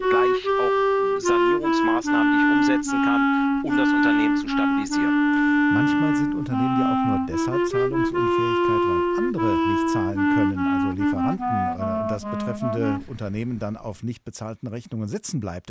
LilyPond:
\new Staff \with { instrumentName = "clarinet" } { \time 4/4 \tempo 4 = 148 fis'4 g'2 f'4 | e'4 d'2 cis'4~ | cis'4 d'2 cis'4 | d'1 |
c'2 e'8 f'8 g'8 e'8 | f'2. e'4~ | e'4 d'4 cis'4 d'8 c'8 | b4 a4 gis4 a8 cis'8 | }